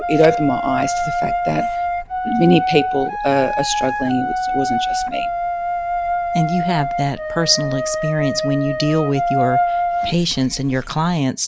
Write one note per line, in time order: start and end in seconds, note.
0.00 2.03 F5
2.07 3.08 F#5
3.08 4.08 G#5
4.08 5.09 F#5
5.10 7.13 F5
7.15 9.12 D#5
9.12 10.13 F5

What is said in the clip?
it opened my eyes to the fact that many people uh, are struggling. It, was, it wasn't just me. And you have that personal experience when you deal with your patients and your clients